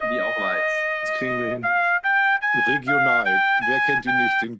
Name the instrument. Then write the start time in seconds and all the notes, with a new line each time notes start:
trumpet
0.00 D#5
1.62 F5
2.03 G5
2.41 G#5
2.86 F5
3.24 G5
3.61 G#5
4.06 G5